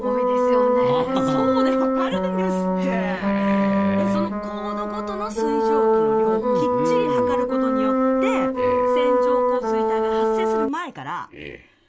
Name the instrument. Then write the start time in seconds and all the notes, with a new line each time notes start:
bassoon
0.00 B3
1.05 C4
2.10 F#3
3.20 G3
4.29 G#3
5.34 A3
6.40 B3
7.47 C4
8.53 B3
9.61 A3